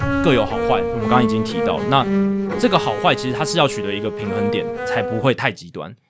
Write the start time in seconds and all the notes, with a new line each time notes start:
0.00 C#4
0.51 A#3
1.00 A3
1.50 A#3
1.75 G#3
2.01 G3
2.52 G#3
4.26 A#3
4.76 B3